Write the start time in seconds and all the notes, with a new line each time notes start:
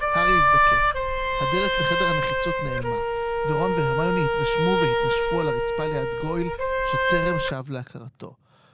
0.00 D5
0.94 C5
2.83 A#4
6.58 C5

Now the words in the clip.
הארי הזדקף. הדלת לחדר הנחיצות נעלמה, ורון והרמיוני התנשמו והתנשפו על הרצפה ליד גויל, שטרם שב להכרתו.